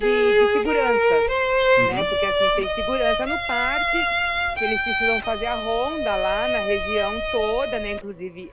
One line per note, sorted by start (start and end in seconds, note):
0.00 0.65 G#4
0.65 1.27 A#4
1.27 1.93 C5
1.96 2.61 D5
2.61 3.25 D#5
3.25 4.56 F5
4.56 5.21 G5
5.23 8.00 D#5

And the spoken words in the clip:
de, de seguranças, né? Uhum. Porque assim, tem segurança no parque, que eles precisam fazer a ronda lá na região toda, né? Inclusive